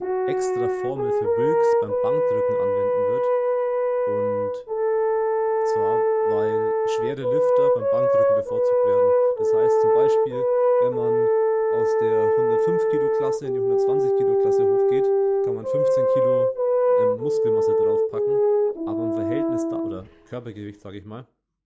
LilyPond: \new Staff \with { instrumentName = "horn" } { \time 4/4 \tempo 4 = 96 fis'4. gis'8 ais'4 b'4~ | b'2.~ b'8 a'8~ | a'2.~ a'8 b'8~ | b'8 cis''4 b'4. a'4~ |
a'8 b'4 a'2~ a'8~ | a'4. g'2~ g'8~ | g'4 c''4. b'4 a'8~ | a'4 gis'4 e'2 | }